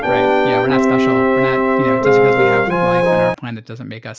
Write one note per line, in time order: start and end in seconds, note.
0.00 0.66 B3
0.00 0.67 D4
0.00 2.02 G4
0.00 0.69 G5
0.66 2.00 C4
0.66 2.69 C4
0.66 2.04 E5
2.01 2.34 G#3
2.01 2.34 G#4
2.01 2.70 F5
2.34 2.66 G3
2.34 2.68 A#4
2.66 3.32 F3
2.66 3.02 F4
2.66 3.34 C5
2.66 3.34 G#5
3.04 3.34 D#4